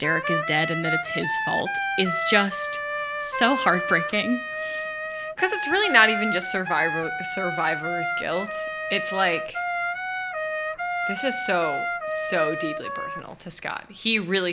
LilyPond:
\new Staff \with { instrumentName = "trumpet" } { \time 4/4 \tempo 4 = 145 c''8 d''8 e''4 f''8 e''8 a''4 | g''4 e''4 d''2 | c''4 d''4 dis''2~ | dis''4 gis''4 f''4. fis''8 |
gis''4 fis''2 f''4 | e''8 dis''2~ dis''8 f''4 | fis''4 dis''4 f''4 fis''4 | f''4 dis''2 cis''4 | }